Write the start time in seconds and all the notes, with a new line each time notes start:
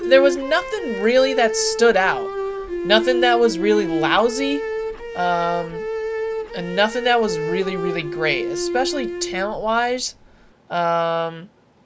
0.00 F4
0.40 C5
0.76 A#4
1.14 A4
1.94 G4
2.68 F4
3.42 E4
4.18 A4
4.99 A#4
5.70 A4
6.49 A#4
7.24 A4
7.62 G4
8.01 F4